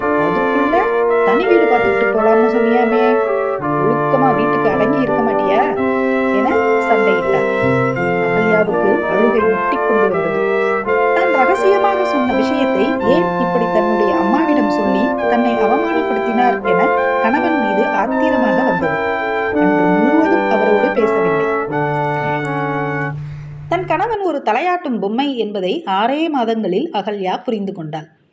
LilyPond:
<<
  \new Staff \with { instrumentName = "trumpet" } { \time 4/4 \tempo 4 = 83 d''4. e''8 f''4 e''4~ | e''4 d''2. | e''4 f''4 e''4 f''4 | d''4 c''8 d''8 e''4 f''4 |
g''2 a''2~ | a''4 g''2 f''8 g''8~ | g''4 a''4 g''4 fis''4 | g''4 e''4 fis''2 | }
  \new Staff \with { instrumentName = "horn" } { \time 4/4 a'4 ais'4 d''2 | cis''4 a'2 g'4~ | g'4 a'4 ais'4 a'4 | f'8 g'8 a'4 ais'4 c''4 |
d''4 c''2. | d''2 g'4 c''4 | d''4 c''4 ais'8 a'4. | b'4 a'2. | }
  \new Staff \with { instrumentName = "trombone" } { \time 4/4 f'2 ais'4 a'8 ais'8 | a'8 g'8 f'4. e'8 d'4 | c'1 | d'8 dis'8 f'4 g'4 f'4~ |
f'4 e'4 f'2~ | f'2 e'4 f'4 | d'4 dis'4 e'4 d'4~ | d'4 cis'4 d'4 cis'4 | }
  \new Staff \with { instrumentName = "tuba" } { \time 4/4 d'8 c'8 ais4 a8 g8 a4~ | a4 d4 d'8 c'8 b4 | c'4 a4 g8 c8 f4 | ais4 a4 g4 a4 |
ais4 c'4 f4 f'8 e'8 | d'8 c'8 ais8 a8 ais8 g8 a4 | b4 c'4 cis'4 d'4 | g4 a4 d2 | }
>>